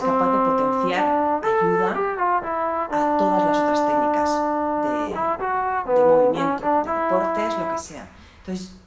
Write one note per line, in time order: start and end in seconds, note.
0.00 0.94 C4
0.94 1.42 D4
1.42 1.91 A4
1.94 2.18 G4
2.18 2.42 F4
2.42 2.89 E4
2.89 5.11 D4
5.14 5.39 E4
5.39 5.85 F#4
5.85 6.34 B3
6.36 6.61 C#4
6.61 6.86 D4
6.86 7.84 E4